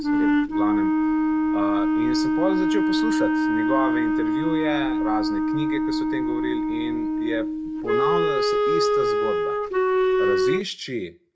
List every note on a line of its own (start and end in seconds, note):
0.00 0.46 D4
0.46 7.85 D#4
7.85 9.69 G#4
9.70 10.61 F#4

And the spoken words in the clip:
se. Mhm. V glavnem. Uh, in sem pa začel poslušati njegove intervjuje, razne knjige, ki so o tem govorili, in je ponavljala se ista zgodba. Razišči